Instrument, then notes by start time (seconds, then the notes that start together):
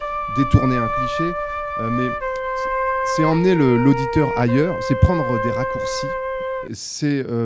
flute
0.00 D5
2.20 C5
3.31 A#4
4.47 C5